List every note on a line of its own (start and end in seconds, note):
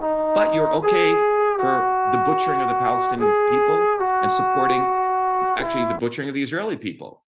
0.00 0.80 D#4
0.82 1.58 G#4
1.58 3.18 F#4
3.20 3.99 G#4
3.99 5.59 F#4
5.61 5.99 E4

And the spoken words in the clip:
but you're okay for the butchering of the Palestinian people and supporting actually the butchering of the Israeli people.